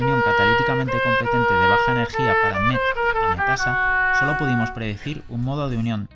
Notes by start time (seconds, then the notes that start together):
0.00 A#4
0.87 C5
1.24 A#4
2.13 A4
2.53 D5
2.73 C5
2.95 A#4
3.13 A4
3.37 G4
3.57 F#4